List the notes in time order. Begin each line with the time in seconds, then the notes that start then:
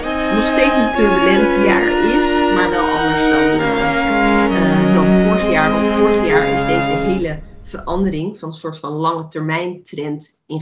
0.00 C4 D#4 D#5 G#5
0.93 C#4 F4 C#5
1.36 B4
1.79 D4 A#4 A#5
2.70 D#4 F#5
3.59 A#3 C#4 F5
4.08 G#3
4.49 F#3 D#5
5.38 G#3 C4 G#4
6.29 C#3 G#3 F5